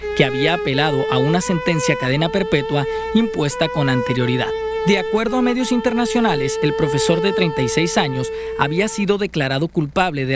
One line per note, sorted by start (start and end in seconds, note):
0.01 0.71 G#4
0.71 1.39 A4
1.39 2.09 B4
2.12 3.49 A4
3.49 4.18 B4
4.18 5.22 A4
5.23 5.58 G#4
5.58 9.05 A4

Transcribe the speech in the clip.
que había apelado a una sentencia cadena perpetua impuesta con anterioridad. De acuerdo a medios internacionales, el profesor de 36 años había sido declarado culpable de